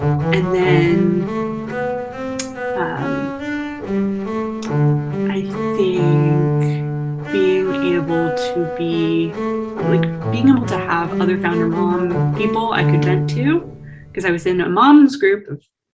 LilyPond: \new Staff \with { instrumentName = "double bass" } { \time 4/4 \tempo 4 = 141 d8 e8 fis8 d8 g4 a4 | b4 c'4 b4 cis'4 | d'4 g4 a4 d4 | g4 a4 d2~ |
d4 d'4 cis'4 b4~ | b4 gis4 a4 e4 | a,4 fis4 g4 a8 g8 | fis8 d8 a4 d2 | }